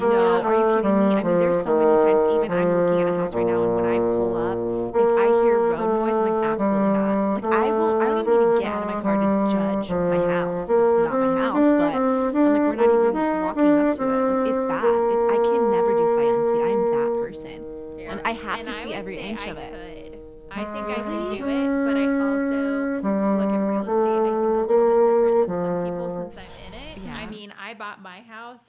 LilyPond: \new Staff \with { instrumentName = "bassoon" } { \time 4/4 \tempo 4 = 73 ais8 a8 g8 f8 dis4 f4 | ais,2 ais4 a4 | g4 a4 ais8 gis8 g4 | f4 ais8 c'8 d'8 c'8 d'8 ais8 |
dis'8 d'8 c'4 ais2~ | ais4 dis2.~ | dis4 gis4 cis'2 | g4 a4 ais4 f4 | }